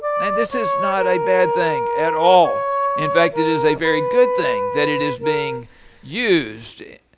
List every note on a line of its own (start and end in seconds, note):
0.00 0.47 D5
0.48 0.96 C#5
0.96 2.38 A#4
2.42 3.31 C#5
3.31 3.78 A#4
3.81 5.18 B4
5.18 5.65 A#4